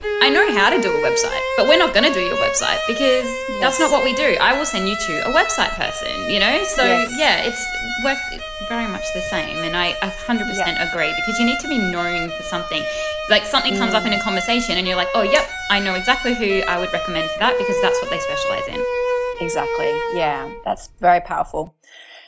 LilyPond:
\new Staff \with { instrumentName = "violin" } { \time 4/4 \tempo 4 = 93 gis'4 ais'4 c''4 cis''4 | dis''4 c''2 e''4~ | e''4 dis''4. e''8 fis''4~ | fis''4 dis''2. |
fis''4 f''4 fis''8 f''8 dis''4~ | dis''4 f''2 cis''4 | fis''4. e''8 dis''4 b'4 | cis''4 b'4 ais'2 | }